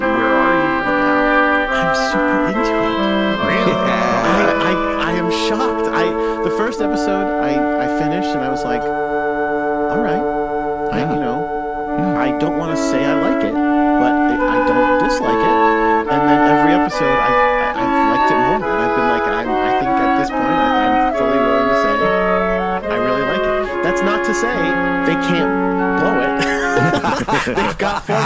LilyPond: <<
  \new Staff \with { instrumentName = "flute" } { \time 4/4 \tempo 4 = 71 c''4 d''4 e''2 | d''2 cis''2 | fis''1~ | fis''2. e''4 |
fis''4 gis''4 a''4 fis''4 | gis''4 a''4 gis''4 fis''4 | gis''8 fis''8 e''4 dis''8 e''16 fis''16 dis''4 | cis''2 a'4 gis'4 | }
  \new Staff \with { instrumentName = "oboe" } { \time 4/4 g'2. c''4~ | c''4 b'4 a'2~ | a'1~ | a'1~ |
a'4 b'4 cis''4 a'4 | d''4 cis''4 b'4 c''8 cis''8 | dis''4 cis''2 c''4 | gis'2~ gis'8 fis'4 f'8 | }
  \new Staff \with { instrumentName = "clarinet" } { \time 4/4 e'4 d'4 c'8 d'8 e'4 | a4 e'2. | d'1~ | d'2. e'4 |
d'2 e'4 d'4 | b'4 e'8 fis'8 gis'4 fis'8 e'8 | dis'4 gis'4 a'4 gis'8 fis'8 | f'4 cis'2. | }
  \new Staff \with { instrumentName = "bassoon" } { \time 4/4 c'4 b4 c'8 b8 a8 g8 | fis4 gis4 a2 | d'2 d2~ | d2 d'4 cis'4 |
d'4 b4 a4 d'4 | b4 cis'8 dis'8 e'4 dis'8 cis'8 | c'4 cis'4 fis4 gis4 | cis4 f4 fis4 cis4 | }
>>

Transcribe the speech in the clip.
where are you right now? I'm super into it. Really? Yeah. Right. I, I I am shocked. I the first episode I I finished and I was like, all right, Yeah. I you know, Yeah. I don't want to say I like it, but I- I don't dislike it. And then every episode I've I've liked it more, and I've been like I'm I think at this point I, I'm fully willing to say I really like it. That's not to say they can't blow it. They've got four